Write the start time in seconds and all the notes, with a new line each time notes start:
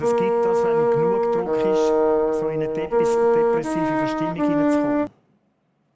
0.00 A#3
1.45 D#3
2.89 A#3
3.62 D#4
4.36 D4